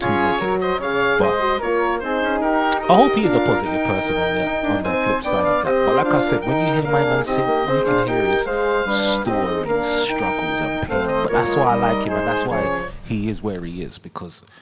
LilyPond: <<
  \new Staff \with { instrumentName = "oboe" } { \time 4/4 \tempo 4 = 149 cis''4. dis''8 f''4 dis''4 | cis''4 c''4 ais'4 dis''4 | f''4 g''2. | gis''4 g''8 f''8 dis''4 f''4 |
g''4 f''4 dis''4. f''8 | g''4 f''2 dis''4 | f''4 g''2 f''8 dis''8 | cis''4 dis''4 c''4 cis''4 | }
  \new Staff \with { instrumentName = "flute" } { \time 4/4 gis'4 ais'8 c''8 cis''4 c''4 | ais'4 gis'4 g'4 ais'4~ | ais'1 | c''4 d''4 c''4. ais'8~ |
ais'4. gis'8 g'4 c''4 | ais'4 c''4 b'4 g'8 dis'8 | ais'2. c''4 | ais'2 gis'2 | }
  \new Staff \with { instrumentName = "horn" } { \time 4/4 f'4 fis'4 gis'4. fis'8 | f'4 dis'2 g'4 | f'4 dis'2.~ | dis'4 d'4 g'4 f'4 |
dis'4 d'4 dis'4 gis'4 | g'4 gis'4 d'4 dis'8 gis'8 | d'4 dis'2 c'4 | f'4 dis'2 cis'4 | }
  \new Staff \with { instrumentName = "bassoon" } { \time 4/4 cis'4 fis4 cis4 gis4 | ais4 c'8 cis'8 dis'2 | d'4 dis'4 dis4 dis'8 d'8 | c'4 b4 c'4 d'4 |
dis'4 ais4 c'8 ais8 c'8 d'8 | dis'4 gis4 g4 c'4 | ais4 dis'2 a4 | ais8 gis8 g4 gis4 f4 | }
>>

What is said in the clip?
too negative. But I hope he is a positive person on the on the flip side of that. But like I said, when you hear my man sing, all you can hear is stories, struggles, and pain. But that's why I like him, and that's why he is where he is because